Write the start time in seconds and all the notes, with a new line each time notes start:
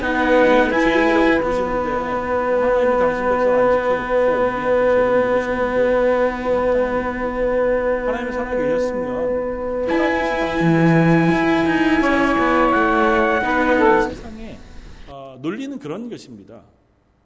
0.00 B3 D#4 B4 F#5
0.69 E4 G#5
1.40 B3 D#4 F#5
9.87 E4 G#5
10.60 E3
11.31 E4
11.65 D#4
12.00 C#4 C#5
12.37 B3
12.71 A3 F#5
13.41 B3 D#4 B4
13.76 A4